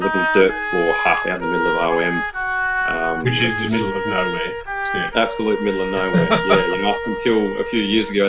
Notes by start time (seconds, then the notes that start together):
0.00 D#4
0.48 G#4
1.40 A#4
1.88 G#4
2.33 F#4
3.24 G#4
3.71 A#4
4.65 G4
5.11 A#4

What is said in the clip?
little dirt floor hut out in the middle of OM, um, which is the middle of nowhere. Yeah. Absolute middle of nowhere. yeah, you know, up until a few years ago,